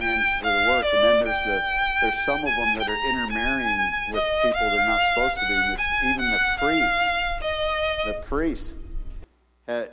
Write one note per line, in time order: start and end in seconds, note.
0.00 0.41 G5
0.43 0.82 F5
0.82 1.23 D5
1.25 2.45 G5
2.45 2.76 G#5
2.79 2.87 G5
2.87 3.29 A#5
3.30 4.12 G#5
4.14 4.53 D#5
4.53 5.36 F5
5.36 5.77 F#5
5.78 6.18 G#5
6.18 6.57 F#5
6.57 7.40 F5
7.41 8.23 D#5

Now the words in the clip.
hands to the work. And then there's the there's some of them that are intermarrying with people they're not supposed to be. And there's even the priests. The priests uh,